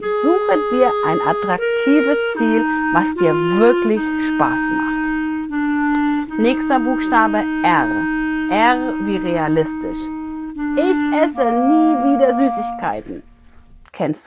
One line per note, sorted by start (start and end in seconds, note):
0.00 1.56 G#4
1.58 2.35 A#4
2.35 3.13 D#4
3.15 3.92 F4
3.92 5.48 D#4
5.48 6.26 D4
6.26 10.55 D#4
10.55 11.33 D4
11.33 12.89 A#3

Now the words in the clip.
suche dir ein attraktives Ziel, was dir wirklich Spaß macht. Nächster Buchstabe R. R wie realistisch. Ich esse nie wieder Süßigkeiten. Kennst